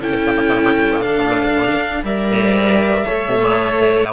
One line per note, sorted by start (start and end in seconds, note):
0.00 1.01 C#4
0.00 1.03 E4
0.00 2.03 A4
0.00 1.01 G5
1.01 2.02 D4
1.01 2.05 D4
1.01 2.03 F5
2.03 3.04 G3
2.03 3.05 A#4
2.03 3.06 D5
2.03 4.05 E5
3.05 4.05 A3
3.05 4.05 A4
3.05 4.05 C#5